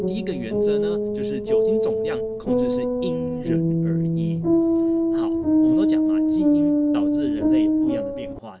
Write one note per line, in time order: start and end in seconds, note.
0.00 0.49 F#3
0.50 1.46 G#3
1.46 2.45 A3
2.47 3.44 B3
3.44 4.43 E3
4.44 5.42 E4
5.42 6.39 D#4
6.39 7.37 D4
7.40 7.86 D#4
7.86 8.35 C#4